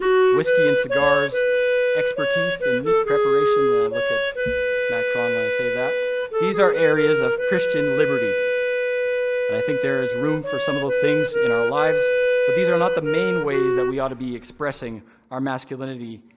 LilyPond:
\new Staff \with { instrumentName = "clarinet" } { \time 4/4 \tempo 4 = 138 fis'4 b'4 cis''4 b'4~ | b'4 cis''4 b'8 a'8 gis'4~ | gis'4 cis''4 b'2~ | b'2~ b'8 a'8 gis'8 b'8 |
ais'4 b'2.~ | b'1 | cis''4 b'4 ais'4 b'4~ | b'2 ais'4 fis'4 | }